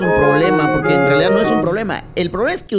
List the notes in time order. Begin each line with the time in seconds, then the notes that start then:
0.00 G#3 D#4 C5 G#5
0.21 F4
0.41 D#3 F#4 A#4 F#5
0.65 C5
0.82 F3 G#4 C#5 F5
1.04 C#3
1.22 F#3 A#4 D#5
1.43 D#3 F#4 C5
1.54 A#4